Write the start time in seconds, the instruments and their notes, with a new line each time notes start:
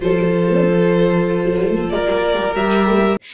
0.00 cello F3, viola F4, violin A4 C5
1.89 cello A#3, violin A#4 D5
2.54 cello G3, viola G4, violin E5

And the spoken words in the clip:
make us feel good. You know what i mean? But that's not the truth.